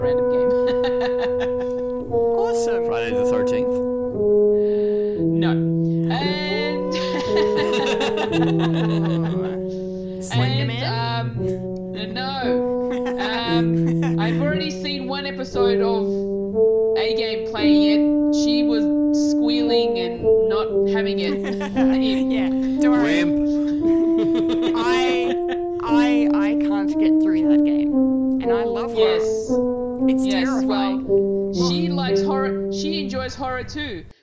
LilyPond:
\new Staff \with { instrumentName = "tuba" } { \time 4/4 \tempo 4 = 58 b2 ais4 b4 | gis4 e4 fis4 gis4 | e4 fis4 b,4 fis4 | b4 e4 fis4 g4 |
a4 d'2 ais8 a8 | g4 c'4 d'4 e'4 | f'4 d'4 dis'8 d'8 c'8 ais8 | a8 b8 c'4 g8 f8 g4 | }